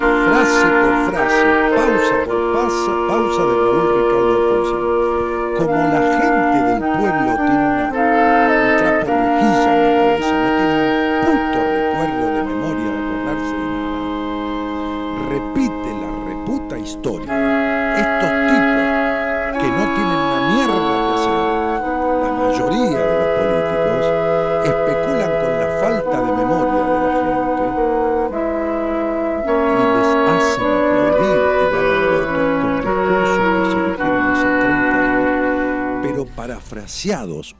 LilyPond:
<<
  \new Staff \with { instrumentName = "flute" } { \time 4/4 \tempo 4 = 53 ais'4. c''8 d''2~ | d''4 f''4 g''4 f''8 dis''8 | f''4 g''2 gis''4~ | gis''2.~ gis''16 e''8.~ |
e''4~ e''16 gis''4 fis''4.~ fis''16~ | fis''16 e''2~ e''8. fis''4~ | fis''4 e''2 d''4 | cis''2 b'2 | }
  \new Staff \with { instrumentName = "oboe" } { \time 4/4 f'4 g'8 a'8 ais'2~ | ais'2. a'4 | ais'2. c''4~ | c''2.~ c''16 gis'8.~ |
gis'4~ gis'16 cis''2 b'8.~ | b'1~ | b'2 cis''4. b'8~ | b'4 ais'4 fis'2 | }
  \new Staff \with { instrumentName = "clarinet" } { \time 4/4 d'4 dis'4 f'2~ | f'4 d'4 dis'8 d'8 dis'4 | d'4 dis'2.~ | dis'2.~ dis'16 cis'8.~ |
cis'4~ cis'16 e'2 dis'8.~ | dis'16 gis'2~ gis'8. dis'4~ | dis'4 e'4 cis'4 d'8 fis'8 | g'8 cis'8 fis'8 e'8 d'2 | }
  \new Staff \with { instrumentName = "bassoon" } { \time 4/4 ais4 dis4 ais2~ | ais2 dis'8 d'8 c'4 | ais4 dis'4 dis4 gis4~ | gis2.~ gis16 cis'8.~ |
cis'2~ cis'16 a4 b8.~ | b16 e2~ e8. b4~ | b8 ais8 gis4 ais4 b4 | e4 fis4 b,2 | }
>>